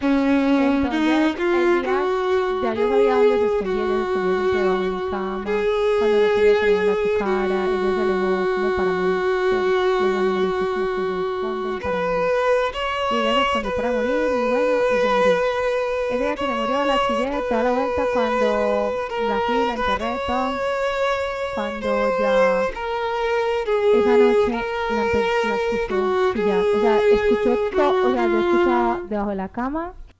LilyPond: \new Staff \with { instrumentName = "violin" } { \time 4/4 \tempo 4 = 66 cis'4 dis'8 f'8 fis'4 gis'4 | fis'2 gis'2 | fis'1~ | fis'4 b'4 cis''4 b'4~ |
b'2 cis''4 b'4~ | b'4 ais'8. b'16 cis''2 | c''4 ais'4 gis'4 ais'4~ | ais'8 fis'8 gis'4. fis'8 f'4 | }